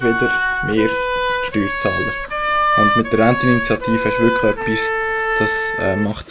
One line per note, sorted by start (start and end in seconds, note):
0.00 0.75 F#4
0.76 1.51 B4
1.51 2.27 C#5
2.30 3.03 D5
3.03 3.79 C#5
3.80 4.56 B4
4.56 6.08 A4